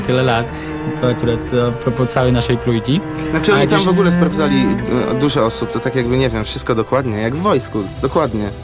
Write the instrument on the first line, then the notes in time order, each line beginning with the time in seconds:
cello
0.00 A#3
0.49 D#3
1.47 A#3
2.89 D#3
3.83 F3
4.30 G3
4.80 A3
5.28 A#3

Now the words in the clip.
tyle lat. To akurat a propos całej naszej trójki. Znaczy oni tam gdzieś- w ogóle sprawdzali e, dużo osób, to tak jakby, nie wiem, wszystko dokładnie, jak w wojsku, dokładnie.